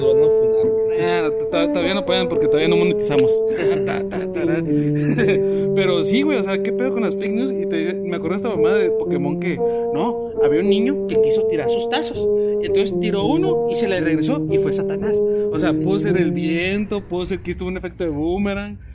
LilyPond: \new Staff \with { instrumentName = "tuba" } { \time 4/4 \tempo 4 = 116 a2. d'8 cis'8 | b8 a8 gis4 a4 g4 | fis8 e8 d4 g2~ | g1~ |
g8 a4 f4 ais4. | a8 g4 a4 ais4 gis8~ | gis8 g8 f8 dis8 ais4 dis4 | g4 gis4 dis4 f4 | }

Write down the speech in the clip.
Nos van a funar, güey. Ah, todavía no pueden porque todavía no monetizamos. Ta, ta, ta, tará. Pero sí, güey, o sea, ¿qué pedo con las fake news? Y te- me acuerdo de esta mamá de Pokémon que, no, había un niño que quiso tirar sus tazos. Entonces tiró uno y se le regresó y fue Satanás. O sea, pudo ser el viento, pudo ser que tuvo un efecto de boomerang,